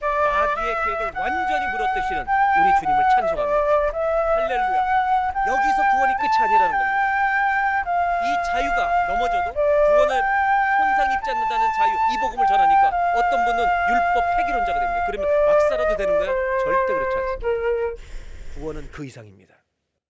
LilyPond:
\new Staff \with { instrumentName = "flute" } { \time 4/4 \tempo 4 = 107 d''4 e''4 fis''2 | g''4 fis''8. e''16 d''4 e''4 | fis''4. g''4. a''4 | g''2 f''2~ |
f''4 d''4 g''2 | a''2 g''4 f''4~ | f''2. d''4 | dis''8 d''8 c''2 ais'4 | }